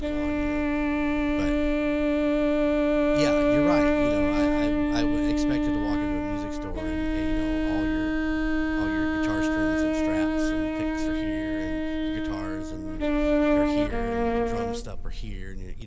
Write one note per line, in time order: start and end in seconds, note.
0.00 6.72 D4
6.75 12.99 D#4
12.99 13.88 D4
13.91 14.80 A#3